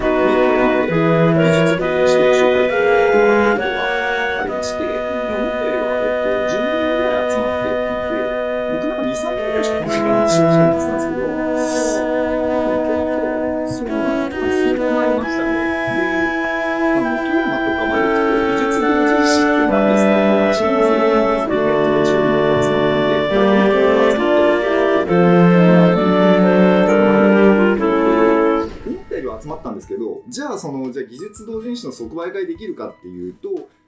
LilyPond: <<
  \new Staff \with { instrumentName = "clarinet" } { \time 4/4 \tempo 4 = 67 b'4. cis''8 dis''4 f''4 | fis''4 dis''2.~ | dis''2. e''4 | fis''1~ |
fis''4 gis''2 g''4~ | g''4 fis''4 e''2 | d''1 | c''4 d''8 c''8 ais'4 a'4 | }
  \new Staff \with { instrumentName = "clarinet" } { \time 4/4 fis'4 gis'8 ais'8 b'2 | cis''4 b'2.~ | b'1~ | b'1~ |
b'1 | a'2 b'4 a'4 | fis'2 g'4 f'8 g'8 | a'2~ a'8 g'16 f'16 e'4 | }
  \new Staff \with { instrumentName = "horn" } { \time 4/4 dis'4 e'4 fis'4 gis'4 | fis'1~ | fis'2. e'4~ | e'8 dis'2. e'8 |
fis'8 dis'8 e'2.~ | e'4 d'2 cis'4 | a2 ais8 c'8 d'8 e'8 | f'8 dis'8 d'2 cis'4 | }
  \new Staff \with { instrumentName = "cello" } { \time 4/4 b4 e4 b4 ais8 gis8 | ais4 b2.~ | b2~ b8 a8 gis8 e8 | b2.~ b8 cis'8 |
dis'8 b8 e'2. | cis'4 d'4 g4 a4 | d2 g8 a8 ais4 | f4 fis4 g4 a4 | }
>>